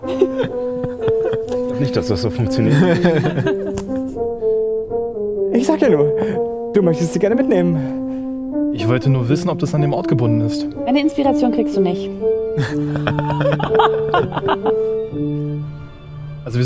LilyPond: \new Staff \with { instrumentName = "tuba" } { \time 4/4 \tempo 4 = 123 c'4 b4 a4 b4~ | b4 c'4 f4 g4 | c'8 ais8 a4 ais8 gis8 g4 | a4 ais4 b4 c'4~ |
c'4. d'8 e'8 c'8 f4 | f'8 e'8 d'4 cis'4 d'4 | g4 a4 d2 | a4 fis8 g8 a4 d4 | }